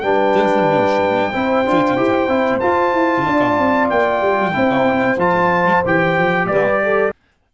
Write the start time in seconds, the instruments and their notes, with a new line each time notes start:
0.00 tuba G3, trombone D4, horn B4, trumpet G5
1.31 tuba C4, trombone E4, horn C5
1.65 tuba D4, trombone F4
1.96 tuba E4, trombone G4
2.28 tuba C4, trombone E4
2.59 trombone F4, tuba F4, trumpet A5
2.93 tuba E4
3.26 tuba D4, horn D5
3.58 tuba C4
3.89 tuba A#3, trumpet G5
4.21 tuba G3
4.52 tuba C4, trombone E4, horn C5
5.16 tuba F3, trombone F4, trumpet A5
5.85 tuba E3, trombone G4, trumpet G5
6.18 tuba F3
6.47 tuba G3, horn B4, trumpet D5
6.83 horn A4